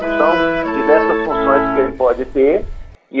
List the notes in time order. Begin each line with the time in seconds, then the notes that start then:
0.00 G#3 E4 B4 E5
0.35 E3
0.63 A3 A4 C#5
1.28 A2 C#4 E4 A4